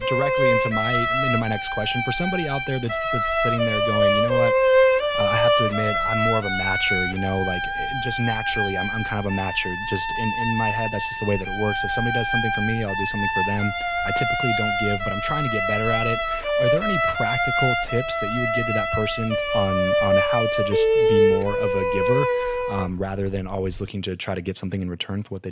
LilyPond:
\new Staff \with { instrumentName = "violin" } { \time 4/4 \tempo 4 = 84 c''4 e''4 g''2 | e''4 d''4 c''4 d''4 | e''4 fis''4 g''2~ | g''4 a''2. |
g''2 a''4 f''4~ | f''4 e''2 d''8 e''8 | f''4 e''2 d''4~ | d''4 a'4 b'2 | }